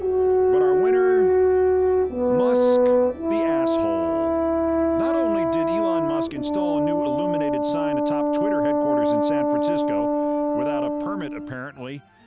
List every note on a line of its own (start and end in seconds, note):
0.00 2.10 F#4
2.10 3.14 B3
3.14 6.30 E4
6.34 11.56 D4